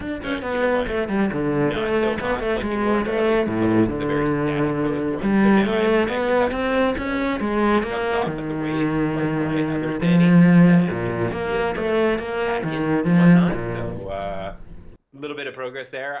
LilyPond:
\new Staff \with { instrumentName = "cello" } { \time 4/4 \tempo 4 = 138 d'8 cis'8 b4 a8 g8 d4 | a4 b8 a8 gis4 a4 | a,4 d2. | g4 a4 b4 c'4 |
cis'4 gis4 ais4 dis4~ | dis2. f4~ | f4 ais,4 ais4 a4 | ais4 dis4 f4 ais,4 | }